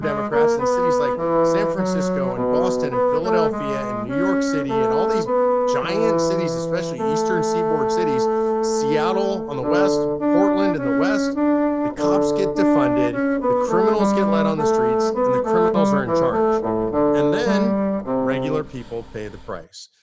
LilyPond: \new Staff \with { instrumentName = "bassoon" } { \time 4/4 \tempo 4 = 103 gis8 ais8 b4 e4 fis4 | b,4 b8 a8 gis4 cis'4 | a4 b4 e2 | a1~ |
a8 d4 d'4 cis'4 d'8~ | d'8 d4 d'4 cis'8 b8 a8 | g4 a4 b8 a8 g8 e8 | a8 a,8 d4 g4 c4 | }